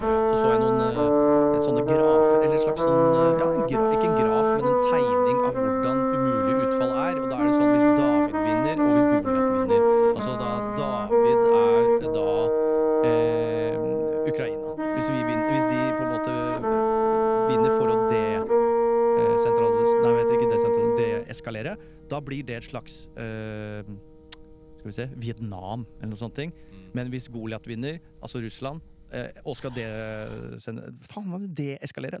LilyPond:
\new Staff \with { instrumentName = "bassoon" } { \time 4/4 \tempo 4 = 65 a4 d4 dis4 e4 | a4 b4 c'2 | d'4 dis'8 d'8 c'8 ais8 gis4 | ais4 dis2. |
dis'2 a2 | ais2. dis4~ | dis1~ | dis1 | }